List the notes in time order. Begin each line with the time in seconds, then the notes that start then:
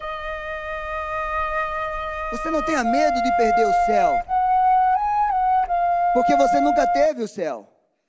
0.00 D#5
2.82 F5
4.25 F#5
4.95 G#5
5.30 F#5
5.67 F5